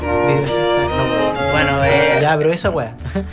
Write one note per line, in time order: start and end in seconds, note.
0.00 0.45 A#2
0.00 0.45 D4
0.00 0.44 F4
0.00 0.45 A#4
0.44 0.90 A#3
0.44 0.92 F4
0.44 1.12 A#4
0.44 0.88 D5
0.88 1.35 C4
0.88 1.33 D#4
0.88 1.32 D#5
1.14 1.81 G#4
1.33 1.56 C#4
1.33 1.78 C#4
1.33 1.80 F5
1.56 1.67 C4
1.68 2.21 C#4
1.78 2.21 A#3
1.78 2.21 A#4
1.78 2.21 G5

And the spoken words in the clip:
video assistant, no pues. Bueno, eh, ya, pero esa weá.